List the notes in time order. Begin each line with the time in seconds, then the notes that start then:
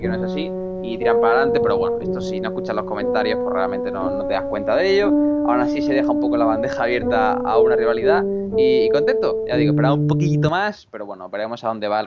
0.01 F#3
1.00 A#3
2.01 F#3
3.00 B3
4.01 C#4
5.02 D4
6.50 C#4
7.01 B3
7.51 A3
8.00 G3
8.51 A3
9.52 D3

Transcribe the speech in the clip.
que no es así, y tiran para adelante, pero bueno, esto si no escuchas los comentarios, pues realmente no, no te das cuenta de ello. Aún así se deja un poco la bandeja abierta a una rivalidad. Y, contento, ya digo, esperaba un poquito más, pero bueno, veremos a dónde va el